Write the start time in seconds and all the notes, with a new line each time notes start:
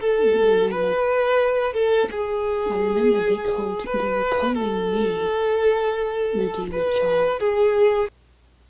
0.00 A4
0.71 B4
1.73 A4
2.11 G#4
3.86 B4
4.54 A4
6.72 B4
7.39 G#4